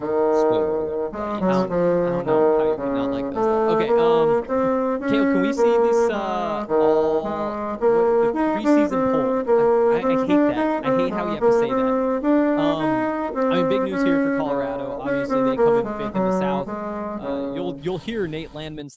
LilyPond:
\new Staff \with { instrumentName = "bassoon" } { \time 4/4 \tempo 4 = 108 dis2 gis8 fis8 f4 | dis4 cis4 a4 ais4 | c'4 cis'4 ais4 gis4 | dis4 gis4 ais4 dis'8 d'8 |
c'4 ais4 c'8 d'8 dis'8 c'8 | gis8 ais8 c'4 d'4 dis'4 | c'4 cis'4 cis4 cis'8 c'8 | ais8 gis8 fis4 gis4 cis4 | }